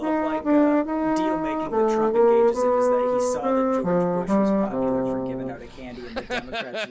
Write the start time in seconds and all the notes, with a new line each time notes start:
0.00 D#4
0.43 D4
0.85 D#4
1.70 A3
2.12 A#3
2.53 B3
3.41 C4
3.83 F3
4.26 G3
4.68 C3